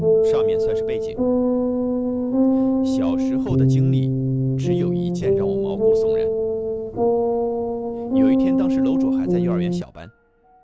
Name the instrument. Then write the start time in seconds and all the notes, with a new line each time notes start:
tuba
0.00 A3
1.17 B3
2.31 C4
3.48 C3
4.63 F3
5.21 G3
5.77 A3
6.96 A#3
8.10 C4
9.25 F3